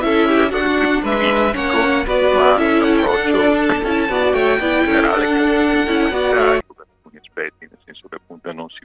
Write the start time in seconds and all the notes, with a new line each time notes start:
0.00 C#4 E4 A4 E5
0.28 G4
0.50 D4 F#4 F#5
1.03 G#3 B4 E5
1.53 A#3 C#4 C#5 F#5
2.06 B3 F#4 B4 D5
2.54 C#4 E4 A4 E5
2.82 F#5
2.97 G5
3.06 D4 F#5
3.31 D5
3.57 A5
3.84 C#4 E4
4.08 B3 F#4 D5
4.32 A3 C#5 G5
4.59 B3 E4 D5
4.85 C#4 A4
5.07 D4 F#5
5.87 C#4 E4
6.11 B3 F#4 D5
6.35 A3 C#5